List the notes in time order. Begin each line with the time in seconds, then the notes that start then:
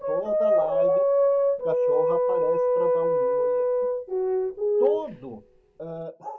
0.00 C#5
0.25 D#5
0.68 C#5
1.59 B4
4.08 F#4
4.57 G#4